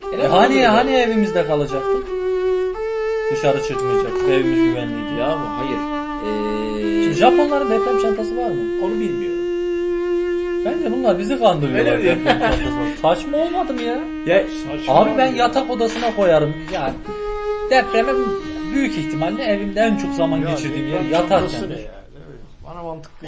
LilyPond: \new Staff \with { instrumentName = "viola" } { \time 4/4 \tempo 4 = 88 g'4 a'4. g'8 fis'4 | a'4. g'8 fis'8 e'8 d'4~ | d'2 e'8 f'8 g'4 | f'1~ |
f'4 dis'4. d'8 dis'4~ | dis'1~ | dis'4 gis'4 g'4 dis'4~ | dis'4 cis'4 dis'2 | }